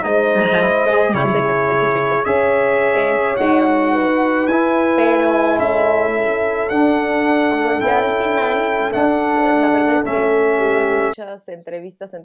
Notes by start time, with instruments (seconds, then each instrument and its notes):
0.00 tuba G#3, trombone D#4, horn C5, trumpet D#5
0.60 trombone E4
0.91 trombone G#4
1.13 tuba C#3, trombone E4, horn G#4, trumpet C#5
2.24 tuba C#4, trombone G#4, horn C#5, trumpet E5
3.36 tuba D#4, trombone F#4, trumpet F#5
3.92 horn B4
4.47 tuba E4, trombone E4, trumpet G#5
5.58 tuba C#4, horn A4, trumpet E5
6.69 tuba D4, trombone D4, trumpet F#5
7.80 tuba C#4, trombone E4, trumpet G5
8.92 trombone D4, tuba D4, trumpet F#5
10.03 tuba A3, trombone C#4, trumpet E5
10.57 horn G4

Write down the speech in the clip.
como más en específico. Este, mm, pero mm, o sea, ya al final, o sea, la verdad es que tuve muchas entrevistas en